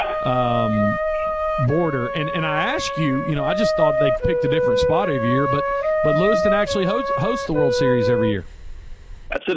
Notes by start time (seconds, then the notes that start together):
0.00 D#5
1.67 C#5
3.34 D#5
4.20 B4
5.02 C#5
5.81 D#5
6.66 C#5
7.53 B4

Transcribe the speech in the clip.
um, border. And and I ask you, you know, I just thought they picked a different spot every year, but but Lewiston actually hosts, hosts the World Series every year. That's it.